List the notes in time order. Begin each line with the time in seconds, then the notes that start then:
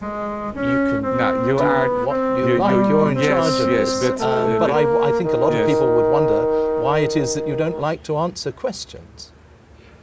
0.01 G#3
0.54 C#4
1.02 C4
1.56 B3
2.08 C4
2.61 G3
3.14 C4
4.18 A3
4.71 A#3
5.22 D#3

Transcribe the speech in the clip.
you can No, you do are what you, you- like. you- are in yes, charge of yes, this. but, um, uh, but but- I, I think a lot of people would wonder why it is that you don't like to answer questions.